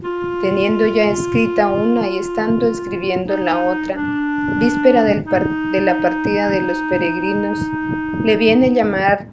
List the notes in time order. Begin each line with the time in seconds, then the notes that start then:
0.02 F4
3.25 D#4
3.93 D4
5.23 D#4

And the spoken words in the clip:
Teniendo ya escrita una y estando escribiendo la otra, víspera de la partida de los peregrinos, le viene llamar